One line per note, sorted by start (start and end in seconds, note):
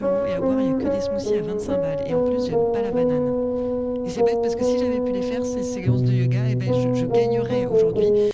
0.01 0.41 C#4
0.41 0.82 C4
0.84 1.23 C#4
1.23 1.65 G#3
1.67 2.09 C#4
2.09 2.51 B3
2.51 2.91 A#3
2.91 4.16 B3
4.17 4.58 A#3
4.58 5.83 B3
5.85 6.66 B2
6.66 7.08 B3
7.10 7.49 A#3
7.49 7.70 B3
7.70 7.90 A3
7.95 8.31 G#3